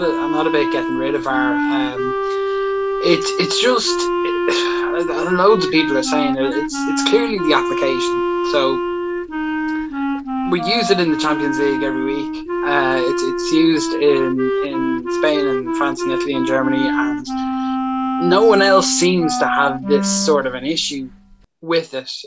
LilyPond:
\new Staff \with { instrumentName = "clarinet" } { \time 4/4 \tempo 4 = 94 e'2 d'4 g'4~ | g'2 f'2~ | f'8 fis'8 dis'8 c'8 cis'16 dis'16 cis'4 f'8~ | f'2~ f'8 dis'4 cis'8 |
c'8 ais8. dis'2~ dis'16 f'8~ | f'4. e'8 f'8 g'8 e'8 f'8 | g'8 e'8 f'8 e'8 d'4 c'4~ | c'2 b4 g4 | }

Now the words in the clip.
A, I'm not about getting rid of our. Um, it's it's just it, loads of people are saying it. It's it's clearly the application. So we use it in the Champions League every week. Uh, it's it's used in in Spain and France and Italy and Germany, and no one else seems to have this sort of an issue with it.